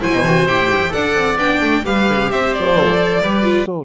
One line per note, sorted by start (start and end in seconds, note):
0.00 0.12 F#3
0.00 0.23 E4
0.00 0.92 C5
0.00 0.47 G#5
0.12 0.22 D#4
0.22 0.45 E3
0.22 0.47 F#4
0.46 0.92 E4
0.46 0.89 G4
0.46 0.92 G5
0.89 1.15 D4
0.89 1.35 A4
0.89 1.83 D5
0.89 1.38 F#5
1.15 1.37 C4
1.37 1.59 B3
1.37 1.84 D4
1.37 1.84 G5
1.61 1.84 A3
1.84 2.29 G3
1.84 2.75 G4
1.84 2.31 B4
1.84 2.31 F5
2.29 2.74 C4
2.29 3.22 C5
2.29 2.53 E5
2.53 3.66 D5
2.74 3.20 F3
2.74 3.22 A4
3.21 3.66 G3
3.21 3.43 G4
3.21 3.66 B4
3.43 3.66 F4